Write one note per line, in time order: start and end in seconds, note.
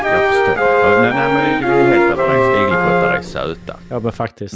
0.00 0.56 D#4
0.00 0.54 G4
0.00 0.30 D#5
0.00 0.56 G5
0.30 0.57 A#4
0.55 1.09 G#3
0.55 1.08 G#4
0.55 1.07 C5
0.55 1.09 F5
1.07 1.34 A#3
1.07 1.38 C#4
1.07 1.61 A#4
1.07 1.61 G5
1.34 1.61 C4
1.34 1.63 D#4
1.61 2.15 C#4
1.61 2.15 F4
1.61 1.91 G#4
1.61 2.15 F5
1.93 2.15 A#4
2.15 2.71 C4
2.15 2.68 G4
2.15 3.23 C5
2.15 2.70 E5
2.69 3.24 F3
2.69 3.22 G#4
2.69 3.23 F5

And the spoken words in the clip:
Jag förstår. Nej, nej men vi, vi, är helt överens. Mm. Igelkottar är söta. Ja men faktiskt.